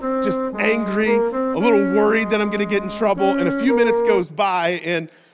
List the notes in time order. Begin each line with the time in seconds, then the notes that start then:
0.00 C4
0.52 G#3
1.05 A#3
1.31 C4
1.58 C#4
2.07 G#3
3.15 C#4
3.67 A#3